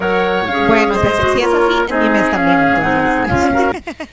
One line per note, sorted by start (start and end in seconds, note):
0.00 0.45 F#3
0.00 0.45 A#4
0.00 0.93 C#5
0.00 0.46 F#5
0.46 0.94 C#4
0.46 1.18 G#4
0.46 0.93 F5
0.93 1.40 G#3
0.93 1.39 C5
0.93 1.39 D#5
1.18 1.40 F#4
1.39 1.87 A#3
1.39 1.87 F4
1.39 1.86 C#5
1.45 1.89 A#4
1.88 2.33 C4
1.88 2.35 D#4
1.88 3.53 G#4
1.88 2.36 D#5
2.33 2.80 C#4
2.33 2.81 C#4
2.33 2.80 F5
2.80 3.28 C4
2.80 3.28 D#4
2.80 3.27 F#5
3.27 3.72 C#4
3.27 3.51 F4
3.27 3.72 F5
3.52 3.72 F#4
3.52 3.72 A#4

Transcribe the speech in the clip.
Por el bueno, entonces, si es así, es mi mes también, entonces. Este,